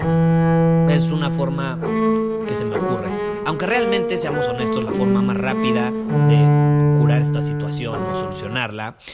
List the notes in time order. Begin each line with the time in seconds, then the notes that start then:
0.00 E3
1.86 A3
2.44 G#3
2.78 F#3
3.09 G#3
3.67 A#3
4.32 B3
4.58 A3
4.91 G3
5.50 A3
6.10 D3
7.96 F#3